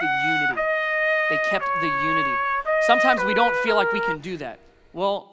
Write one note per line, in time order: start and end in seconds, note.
0.00 0.52 F#5
0.56 1.59 D#5
1.60 2.63 C#5
2.65 3.17 D#5
3.17 3.67 B4
3.67 4.18 A#4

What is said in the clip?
the unity. They kept the unity. Sometimes we don't feel like we can do that. Well,